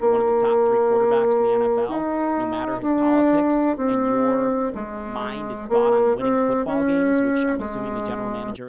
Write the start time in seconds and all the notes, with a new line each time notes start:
0.00 A#3
1.88 D#4
2.81 D4
3.76 C4
4.74 G#3
5.69 A#3
6.19 C4
6.66 C#4
7.58 G#3